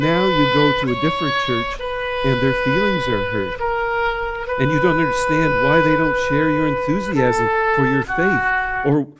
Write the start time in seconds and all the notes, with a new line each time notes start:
0.00 B4
0.87 C#5
1.79 B4
3.59 A#4
4.47 B4
7.15 A4
8.07 F#4